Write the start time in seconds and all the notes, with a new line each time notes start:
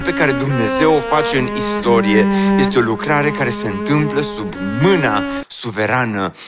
0.00 C#4
0.49 C4
0.90 A#3
1.38 G#3
1.84 G3
2.71 G#3
4.53 C#4